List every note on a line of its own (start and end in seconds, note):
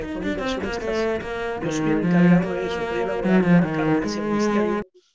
0.01 0.21 D#4
0.23 0.39 D4
0.39 0.59 C4
0.63 0.80 A#3
0.80 1.21 A3
1.21 1.61 A#3
1.63 2.02 D#3
2.02 2.43 F3
2.43 3.23 A#3
3.23 3.43 F#3
3.43 3.62 F3
3.62 4.02 D#3
4.03 4.82 G#3